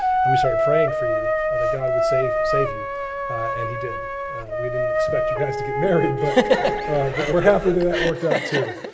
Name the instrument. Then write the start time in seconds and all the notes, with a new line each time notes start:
flute
0.00 F#5
0.44 E5
0.87 D#5
1.79 E5
2.22 D#5
2.65 C#5
4.48 D#5
5.35 G#4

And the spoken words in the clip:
and we started praying for you, uh, that God would save save you, uh, and He did. Uh, we didn't expect you guys to get married, but, uh, but we're happy that that worked out too.